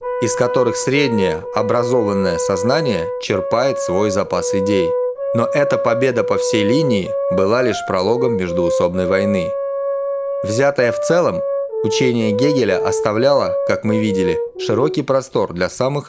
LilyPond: \new Staff \with { instrumentName = "horn" } { \time 4/4 \tempo 4 = 128 b'2 ais'4 b'4~ | b'2. cis''4~ | cis''4 b'2 cis''4~ | cis''4 b'2 cis''4 |
dis''8 f''8 ais'4 c''4 cis''4~ | cis''2. d''4 | cis''4 a'4 b'4 a'4 | cis''4. b'8 ais'4 fis'4 | }